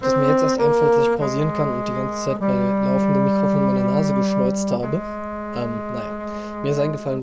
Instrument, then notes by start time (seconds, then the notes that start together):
bassoon
0.01 C4
0.57 A#3
1.19 G#3
2.39 G3
4.81 G#3